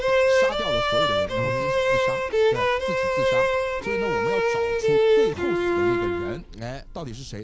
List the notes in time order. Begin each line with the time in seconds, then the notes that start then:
0.00 C5
0.50 D5
1.28 C5
2.31 A4
2.54 B4
2.79 C5
3.83 A#4
4.81 A4
5.37 F4